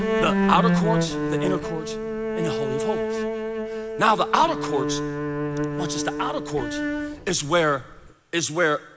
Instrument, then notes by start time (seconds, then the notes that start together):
cello
0.00 A3
0.27 G3
0.55 F3
0.82 E3
1.08 D3
1.61 A3
4.42 D3
6.59 D4